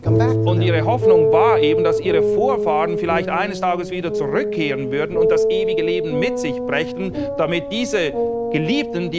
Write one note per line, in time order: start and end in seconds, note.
0.04 0.99 A2
0.99 2.01 A3
2.03 3.05 G#3
3.08 4.06 F#3
4.06 5.08 G#3
5.13 6.09 A3
6.09 7.11 B3
7.14 8.13 C#4
8.13 9.14 A#3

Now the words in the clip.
come back Und ihre Hoffnung war eben, dass ihre Vorfahren vielleicht eines Tages wieder zurückkehren würden und das ewige Leben mit sich brächten, damit diese Geliebten, die